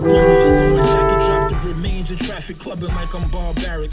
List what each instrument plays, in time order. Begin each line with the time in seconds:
0.00 tuba E3, trombone B3, horn G4, trumpet G4
0.41 tuba D3
0.75 tuba C#3, trombone E4, trumpet A4